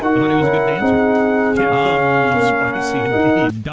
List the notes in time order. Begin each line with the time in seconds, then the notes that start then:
0.00 D#4 F#4 A#4 F#5
0.41 C#4 E4
0.78 C4 D#4 G#4
1.55 C#4 F5
2.33 A#3 A#4
2.72 F#5
3.11 D#4